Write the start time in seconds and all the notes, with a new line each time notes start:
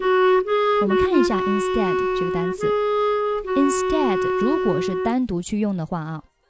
0.00 F#4
0.43 G#4
0.86 F#4
1.09 F4
1.28 F#4
2.57 G#4
3.43 F#4